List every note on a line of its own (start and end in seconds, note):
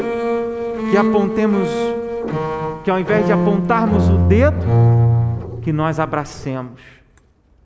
0.00 0.77 A#3
0.77 1.52 A3
1.52 2.30 A#3
2.31 3.09 D#3
3.11 3.87 F3
3.87 4.64 F2
4.64 5.42 A#2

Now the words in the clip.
Que apontemos, que ao invés de apontarmos o dedo, que nós abracemos.